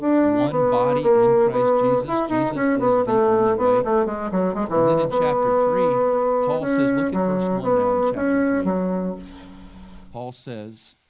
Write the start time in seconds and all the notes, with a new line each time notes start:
0.00 D4
0.50 B3
1.02 A#3
1.51 B3
2.07 E4
2.28 D#4
2.54 C#4
2.79 B3
3.06 A3
3.57 B3
3.84 A3
4.05 G#3
4.31 F#3
4.54 G#3
4.69 E3
5.10 B3
6.60 C#4
7.13 F#3
7.62 B3
8.15 C#4
8.64 F#3